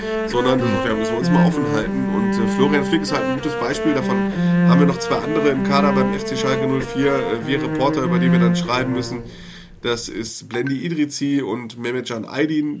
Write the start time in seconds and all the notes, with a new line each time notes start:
0.00 A3
0.32 B3
0.59 C4
0.91 A3
1.21 F3
1.52 D3
1.85 G3
3.07 C4
3.39 A#3
3.72 A3
4.00 G3
4.35 F3
4.92 A#3
5.22 A3
5.57 G3
6.18 A3
6.82 A#3
7.41 D#3
8.03 F3
8.63 A#2